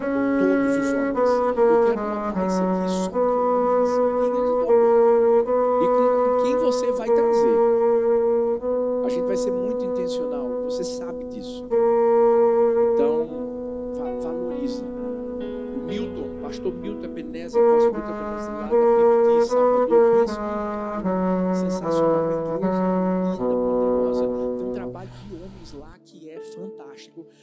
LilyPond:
\new Staff \with { instrumentName = "bassoon" } { \time 4/4 \tempo 4 = 77 cis'4. b8 ais8 gis8 fis4 | b2 ais4 b4~ | b4 ais2 b4~ | b2. ais4~ |
ais4 b2.~ | b2~ b8 ais8 gis4 | ais4 b8 ais8 gis4 fis4 | e4 fis4 b,2 | }